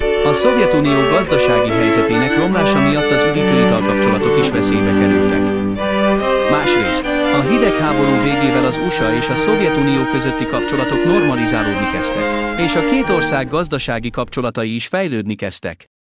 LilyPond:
<<
  \new Staff \with { instrumentName = "violin" } { \time 4/4 \tempo 4 = 143 d''2 e''4 d''4 | e''4 fis''4 d''8 e''8 fis''4 | d''4 b'4 a'8. g'4~ g'16~ | g'4.~ g'16 d''4 dis''4 f''16~ |
f''8. g''8 f''8 dis''4 f''4~ f''16~ | f''8. g''2.~ g''16~ | g''4 ais''4. gis''8 g''4~ | g''4 f''2 g''4 | }
  \new Staff \with { instrumentName = "violin" } { \time 4/4 a'4 b'4 cis''4 b'4 | a'2 b'8 cis''8 d''4 | a'4 g'4 fis'8. d'4~ d'16~ | d'4.~ d'16 b'4 c''4 b'16~ |
b'16 c''8 d''4 g'4 c''4 ais'16~ | ais'1~ | ais'1 | c''2 ais'2 | }
  \new Staff \with { instrumentName = "viola" } { \time 4/4 fis'2 g'4 fis'4 | e'4 d'8 e'8 g'4 a'4 | d'2~ d'8 c'16 b4~ b16~ | b4.~ b16 g'2 f'16~ |
f'16 dis'8 d'4 dis'2 d'16~ | d'8. dis'2.~ dis'16~ | dis'4 f'8 dis'8 f'4 dis'4~ | dis'2 d'4 ais4 | }
  \new Staff \with { instrumentName = "cello" } { \time 4/4 d'8 cis'8 b4 a4 b4 | cis'4 d'4 g4 d'4 | fis4 g4 d8. g,4~ g,16~ | g,4.~ g,16 g4 c'8 dis'8 d'16~ |
d'16 c'8 b4 c'8 ais8 gis4 ais16~ | ais8. dis2. dis'16~ | dis'4 d'2 dis'8 d'8 | c'8 ais8 gis4 ais4 dis4 | }
>>